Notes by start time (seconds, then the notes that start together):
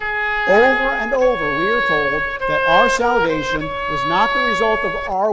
0.00 G#4
1.20 C#5
2.40 C5
2.99 A#4
3.28 C5
3.59 C#5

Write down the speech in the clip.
Over and over, we are told that our salvation was not the result of our